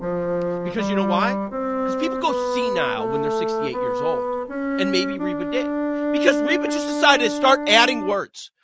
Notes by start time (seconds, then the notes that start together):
0.00 F3
0.77 G3
1.50 C4
2.25 B3
2.96 A3
3.71 B3
4.48 C#4
5.18 D4